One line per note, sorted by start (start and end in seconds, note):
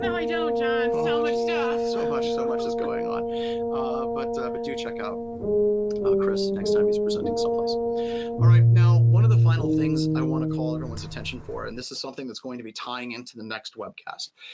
0.00 5.40 A#3
5.42 6.01 G#3
6.01 6.61 G3
6.62 7.22 G#3
7.23 8.38 A#3
8.38 9.58 A#2
9.59 10.79 D#3